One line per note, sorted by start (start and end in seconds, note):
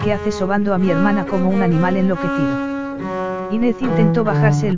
0.00 0.84 G#3
0.84 1.27 C#4
1.29 1.50 C4
1.50 1.71 A#3
1.72 2.14 C4
2.14 2.99 C#4
3.00 3.86 F#3
3.87 4.29 E3
4.29 4.71 D3